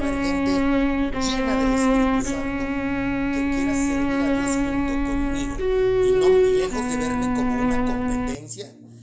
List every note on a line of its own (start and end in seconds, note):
0.00 1.11 C#4
1.13 2.24 C4
2.24 5.58 C#4
5.58 6.69 F#4
6.69 8.35 B3